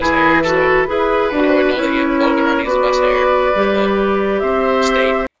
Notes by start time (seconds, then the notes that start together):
0.00 E3 E4 G#4 B4
0.42 F#4 A4
0.87 E4 G#4 B4
1.31 D4 F#4
1.75 C#4 E4 C#5
2.21 A#4
2.64 B3 F#4 B4 D5
3.54 G3 G4
4.39 C4 C5 E5